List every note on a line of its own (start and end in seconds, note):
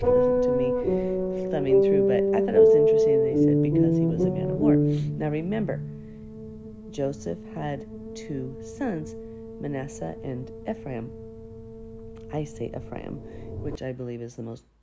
0.02 0.84 B3
0.84 1.67 F#3
1.67 2.50 G3
2.52 3.31 A3
3.31 3.71 D3
3.71 4.13 E3
4.18 4.58 F#3
4.58 4.98 D3
4.98 13.73 A3